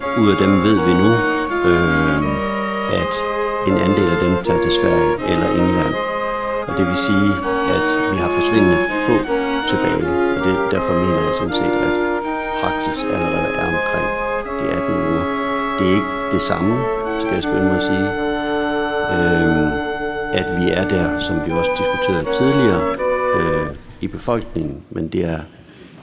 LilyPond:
<<
  \new Staff \with { instrumentName = "oboe" } { \time 4/4 \tempo 4 = 81 f''4 fis''4 f''4 dis''4~ | dis''4 f''4 cis''4 dis''4~ | dis''4 f''4 fis''4 gis''4~ | gis''8 fis''4 f''4 dis''4 f''8~ |
f''8 g''4 gis''2 e''8~ | e''2. fis''16 g''16 fis''8~ | fis''1~ | fis''4 g''4 fis''8. e''16 d''4 | }
  \new Staff \with { instrumentName = "saxophone" } { \time 4/4 cis''1 | c''2 ais'4 gis'8 ais'8 | c''4 cis''2. | c''8 ais'4 gis'8 ais'8 c''4 ais'8~ |
ais'4. gis'4 c''4 cis''8~ | cis''2.~ cis''8 a'8~ | a'1~ | a'4 b'4 cis''4 b'4 | }
  \new Staff \with { instrumentName = "viola" } { \time 4/4 gis'4 cis'8 dis'8 f'8 cis'8 ais'4 | gis'4 a'4 f'4 dis'4 | gis'2 cis'8 dis'8 f'4 | dis'8 cis'8 dis'8 f'8 g'8 gis'4 f'8~ |
f'8 dis'2 gis'4.~ | gis'2~ gis'8 a'8 e'8 d'8~ | d'1~ | d'2 cis'4 fis'4 | }
  \new Staff \with { instrumentName = "bassoon" } { \time 4/4 cis'8 c'8 ais4 gis4 g4 | gis4 f4 ais4 c'4 | gis4 cis'4 ais4 gis8 fis8 | gis8 ais8 c'8 cis'4 c'4 d'8~ |
d'8 dis'4 c'4 gis4 cis'8~ | cis'2~ cis'8 a4 d'8~ | d'8 d2.~ d8 | d'4 b4 ais4 b4 | }
>>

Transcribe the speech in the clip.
Ud af dem ved vi nu, øh, at en andel af dem tager til Sverige eller England. Og det vil sige, at vi har forsvindende få tilbage. Og det, derfor mener jeg sådan set, at praksis allerede er omkring de 18 uger. Det er ikke det samme, skal jeg selvfølgelig må sige, øh, at vi er der, som vi også diskuterede tidligere, øh, i befolkningen, men det er,